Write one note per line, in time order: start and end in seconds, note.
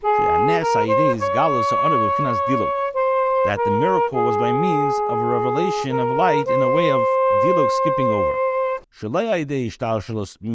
0.02 0.60 G#4
0.60 0.86 A#4
0.86 1.15 C5
1.18 2.93 C#5
2.93 3.52 C5
3.55 4.10 A#4
4.10 5.86 G#4
5.88 6.45 A#4
6.45 8.80 C5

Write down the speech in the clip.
Diluk that the miracle was by means of a revelation of light in a way of dilog skipping over. It